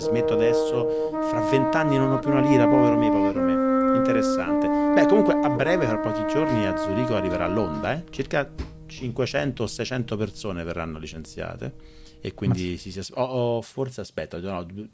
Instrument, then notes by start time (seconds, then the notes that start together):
bassoon
0.00 D#3
1.10 D#4
2.22 D4
3.32 C4
4.45 D4
5.63 D#4
7.88 D#3